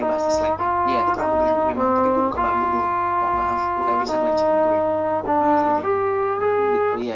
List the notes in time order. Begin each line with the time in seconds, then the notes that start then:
0.00 D#4
0.58 F4
1.18 D#4
1.75 C4
2.36 F4
4.07 D#4
5.26 D4
5.83 G4
6.40 G#4